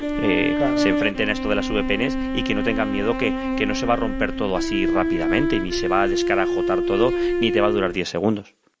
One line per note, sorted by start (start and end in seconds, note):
0.00 1.13 D4
1.13 4.53 C4
4.54 5.67 E4
5.68 7.95 F4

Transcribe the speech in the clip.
eh, se enfrenten a esto de las VPNs y que no tengan miedo que, que, no se va a romper todo así rápidamente, ni se va a descarajotar todo, ni te va a durar 10 segundos.